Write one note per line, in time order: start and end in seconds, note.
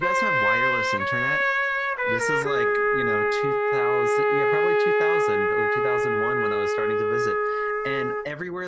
0.01 0.98 C5
0.99 1.96 C#5
1.97 2.19 B4
2.19 2.43 A#4
2.45 8.29 G#4